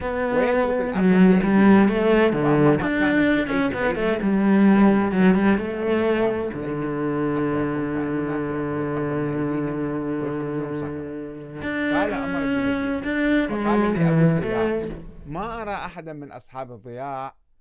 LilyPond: \new Staff \with { instrumentName = "cello" } { \time 4/4 \tempo 4 = 129 b2 fis4 g4 | a4 d4 d'4. cis'8 | b8 a8 g2 fis8 g8 | a2 d2~ |
d1~ | d1~ | d4 d'4 cis'2 | d'4 gis4 e4 a4 | }